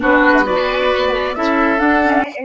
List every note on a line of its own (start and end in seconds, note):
0.00 1.36 B3
0.00 0.44 D4
0.00 0.45 F#4
0.00 0.46 B4
0.45 1.34 F#4
0.45 1.35 B4
0.45 1.35 D5
1.35 1.80 C#4
1.35 1.78 E4
1.35 2.24 A4
1.35 1.79 E5
1.78 2.00 D4
1.78 2.24 D4
1.78 2.24 F#5
2.03 2.24 C#4